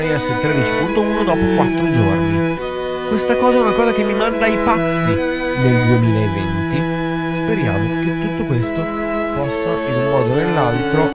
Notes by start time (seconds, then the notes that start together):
0.00 B3 D#4 B4 F#5
0.43 A3
0.86 G#3 E4 G#5
1.26 F#3 A4
1.71 E3 B4
2.57 B3 F#4 D#5
3.86 A3
4.29 G#3 E4 E5
4.74 E3
5.15 B3 F#5
5.59 D#4
6.01 E3 E4 G#5
8.59 G#3 E5
9.42 A3 A4 C#5
10.29 D3 D4 F#5
10.72 C#4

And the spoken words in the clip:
iOS 13.1 dopo 4 giorni. Questa cosa è una cosa che mi manda ai pazzi nel 2020. Speriamo che tutto questo possa in un modo o nell'altro